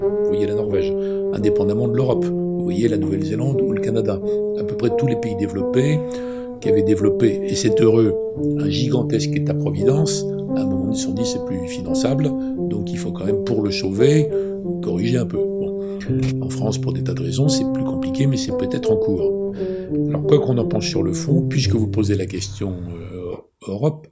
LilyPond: \new Staff \with { instrumentName = "tuba" } { \time 4/4 \tempo 4 = 86 gis4 g4 gis4 f4 | dis4 g4 gis4 ais4 | b4. a8 g4 a4 | d2 g4 c'4 |
b4 c'4 f4 g4 | a8 g8 f4 g4 c4~ | c4 c'4. b8 a8 g8 | fis8 d8 g8 f8 e8 c8 g,4 | }